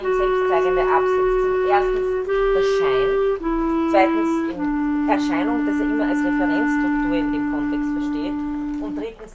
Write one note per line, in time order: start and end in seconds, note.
0.00 2.25 F#4
2.25 3.38 G4
3.40 4.53 E4
4.54 9.05 D4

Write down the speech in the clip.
ihm selbst zeigende absetzt, sind erstens der Schein, zweitens im Erscheinung, das er immer als Referenzstruktur in dem Kontext versteht. Und drittens